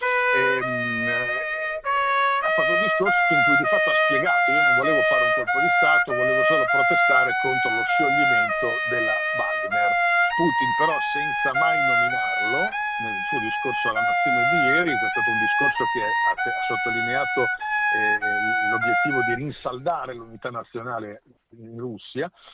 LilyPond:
\new Staff \with { instrumentName = "trumpet" } { \time 4/4 \tempo 4 = 99 b'4 dis''2 cis''4 | dis''4 f''4 dis''4 f''4 | dis''4 f''4 dis''4 f''4 | fis''4 f''4 dis''2 |
f''4 ais''4 gis''4 f''4 | fis''4 gis''2 f''4~ | f''8 fis''8 gis''4 ais''4 fis''4~ | fis''4 gis''4 fis''4 f''8 fis''8 | }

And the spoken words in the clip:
ehm, eh, ha fatto un discorso in cui di fatto ha spiegato io non volevo fare un colpo di Stato, volevo solo protestare contro lo scioglimento della Wagner. Putin però senza mai nominarlo, nel suo discorso alla nazione di ieri, è stato un discorso che ha, ha sottolineato eh, l'obiettivo di rinsaldare l'unità nazionale in Russia,